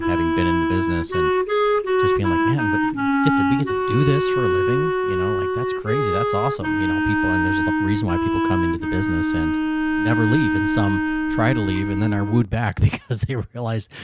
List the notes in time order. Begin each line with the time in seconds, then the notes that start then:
0.00 E4
1.09 F#4
1.46 G#4
1.83 F#4
2.21 E4
2.55 D#4
2.93 C#4
3.64 F#4
5.84 G#4
6.61 D#4
8.05 E4
8.78 D#4